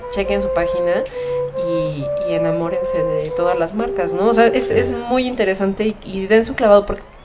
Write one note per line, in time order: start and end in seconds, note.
0.00 0.22 B4
0.23 1.10 C5
1.10 1.52 B4
1.52 1.96 C5
1.99 2.64 D5
2.64 3.27 C5
3.27 3.70 B4
3.75 5.06 G4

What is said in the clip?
Chequen su página y, y, enamórense de todas las marcas, ¿no? O sea, es, es muy interesante y, y dense un clavado porque